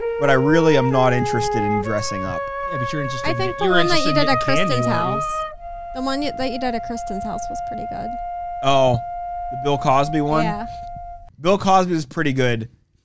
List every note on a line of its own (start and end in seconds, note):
0.00 0.90 A#4
0.90 1.83 G#4
1.84 3.67 C#5
3.67 5.52 D#5
5.52 11.29 F5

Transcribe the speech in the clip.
but I really am not interested in dressing up. Yeah, but you're interested. I in think get- the you one that you did at getting candy, Kristen's weren't house. The one you, that you did at Kristen's house was pretty good. Oh, the Bill Cosby one? Yeah. Bill Cosby was pretty good.